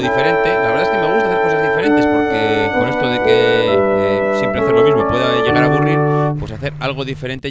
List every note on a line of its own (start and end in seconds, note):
0.00 1.82 C#4
0.00 1.83 E4
0.00 2.73 A4
0.00 1.82 G5
1.82 2.27 D4
1.82 4.54 D4
1.82 3.64 F#5
2.27 2.73 C#4
2.73 3.20 B3
2.73 4.55 B4
3.22 3.67 A3
3.66 4.55 G3
3.66 4.98 E5
4.54 5.46 A3
4.54 5.45 C#4
4.54 6.38 A4
4.98 6.34 D5
5.45 6.39 D3
5.45 6.36 F#4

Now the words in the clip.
diferente. La verdad es que me gusta hacer cosas diferentes porque con esto de que eh, siempre hacer lo mismo pueda llegar a aburrir, pues hacer algo diferente